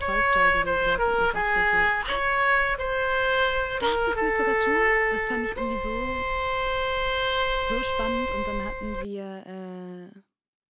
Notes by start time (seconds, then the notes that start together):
0.00 C#5
0.65 C5
0.98 A#4
1.34 G#4
2.07 C#5
2.78 C5
3.81 A#4
4.15 A4
5.56 C5